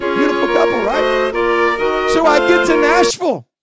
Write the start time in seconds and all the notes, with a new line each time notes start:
0.00 C#4 F4 G#4 C#5
0.46 A#3 A#4
0.88 A3 F#4 C5 D#5
1.31 A#3 F4 A#4 D5
1.76 D#3 F#4 D#5
2.21 A3 F4 C5 F5
2.66 A#3 A#4 C#5